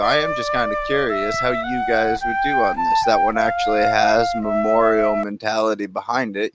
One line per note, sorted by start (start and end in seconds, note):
0.01 1.08 D5
1.08 1.63 E5
1.63 2.18 F#5
2.20 2.75 G5
2.76 3.03 A5
3.03 3.31 G5
3.34 4.42 F5
4.42 5.23 E5